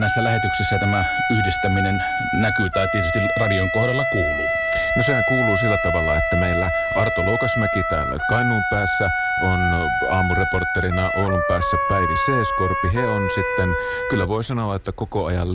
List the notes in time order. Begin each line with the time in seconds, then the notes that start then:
0.00 F#5
2.71 E5
8.18 F#5
10.90 E5
11.27 D5
11.59 C#5
12.94 B4